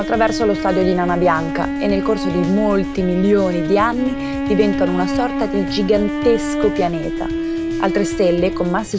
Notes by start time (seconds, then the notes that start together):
0.00 D#4
1.01 C#4
2.97 D#4
3.95 C#4
5.92 D4
6.93 E4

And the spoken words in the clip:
attraverso lo stadio di nana bianca e nel corso di molti milioni di anni diventano una sorta di gigantesco pianeta. Altre stelle con masse